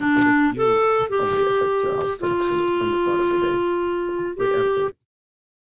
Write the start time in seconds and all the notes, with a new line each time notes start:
0.00 D4
0.56 A4
1.09 G4
2.20 F4
4.36 G4